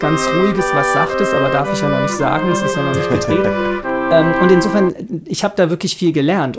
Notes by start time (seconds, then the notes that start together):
0.00 C4 G4 C5 D#5
0.55 B3 D5 G5
1.06 C4 C5 D#5
1.62 G3 B4 D5
2.08 F4
2.17 G#3 D#4 C5
2.44 G3 F4
2.61 G4
2.71 F3 G#4 D5
3.27 G3 G4 B4
3.53 F4
3.81 C3 E4 G4 C5